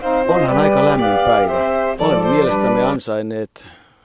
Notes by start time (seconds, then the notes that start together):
0.00 C4 D#4 C5 F5
0.25 F4 D#5
0.47 G3 G4 B4 D5
0.98 B3 D5 F5
1.46 C4 C5 E5
1.98 F3 A4 D5
2.23 C5
2.45 G3 D4 B4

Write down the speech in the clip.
onhan aika lämmin päivä. Olemme mielestämme ansainneet